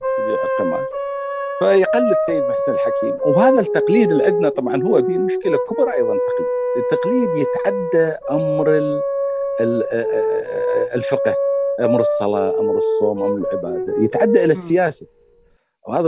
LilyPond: \new Staff \with { instrumentName = "horn" } { \time 4/4 \tempo 4 = 132 c''2 cis''2 | dis''4 cis''2 c''4 | gis'2 fis'2 | b'8 ais'8 b'2.~ |
b'2 cis''2~ | cis''2 a'4 b'4 | cis''2 d''4 a'4~ | a'4 b'8 cis''8 fis'8 gis'8 ais'4 | }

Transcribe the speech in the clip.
يبيع القماش فيقلد سيد محسن الحكيم. وهذا التقليد اللي عندنا طبعا هو به مشكله كبرى أيضا التقليد التقليد يتعدى أمر الفقه. أمر الصلاة أمر الصوم أمر العبادة. يتعدى إلى السياسة. وهذا